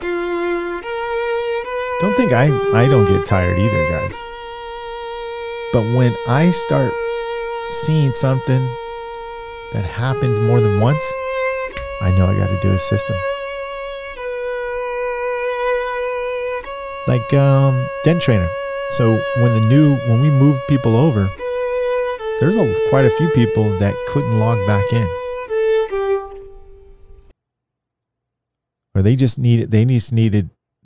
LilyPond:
\new Staff \with { instrumentName = "violin" } { \time 4/4 \tempo 4 = 73 f'4 ais'4 b'4 g'4 | c''4 ais'2.~ | ais'1~ | ais'16 gis'4 c''4 cis''4.~ cis''16~ |
cis''4~ cis''16 b'2~ b'8.~ | b'16 cis''2.~ cis''8.~ | cis''2 b'4 a'4~ | a'4 b'2 a'8 g'8 | }